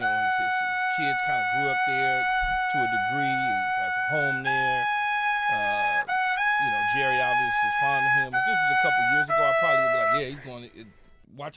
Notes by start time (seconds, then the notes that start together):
0.00 F#5
4.44 G#5
6.08 F#5
6.37 G#5
8.32 F#5
9.28 E5